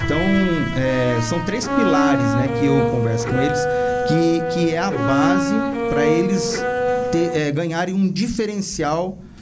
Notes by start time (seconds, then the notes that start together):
0.00 E4
0.81 D#4
1.64 C#4
2.45 A#3
3.28 B3
4.94 C#4
5.72 A#3
6.56 B3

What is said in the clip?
Então é, são três pilares, né? Que eu converso com eles, que que é a base para eles ter, é, ganharem um diferencial